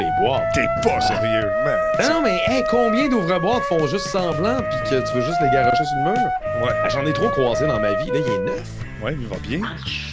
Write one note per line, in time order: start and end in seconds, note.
0.00 0.28 F#5
0.32 0.86 E5
0.86 1.13 F#5
1.13 1.40 E5
1.40 1.95 D#5
1.95 2.49 E5
2.49 3.04 D#5
3.04 4.15 C#5
4.19 5.30 D#5
5.30 5.83 F5
5.83 6.38 F#5
6.40 6.93 D#5
6.93 7.48 C#5
7.49 8.05 D#5
8.06 8.62 B4